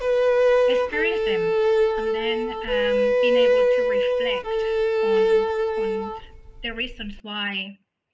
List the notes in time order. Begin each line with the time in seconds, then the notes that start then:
0.00 B4
0.91 A4
2.67 B4
4.43 A4